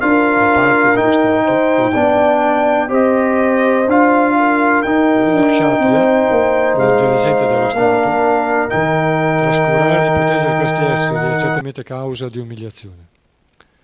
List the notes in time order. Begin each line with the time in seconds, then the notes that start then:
0.00 D4 F4 A#4 F5
0.95 D#4 G5
1.44 C5
1.93 B3 D4 D5
2.88 C4 G4 C5 D#5
3.86 D4 F4 F5
4.39 A#4
4.82 D#4 G5
5.31 D4
5.79 C4 C5
6.30 A#3
6.77 G#3 F5
7.72 A#3 D4 A#4
8.69 D#3 D#4 G5
11.14 F#5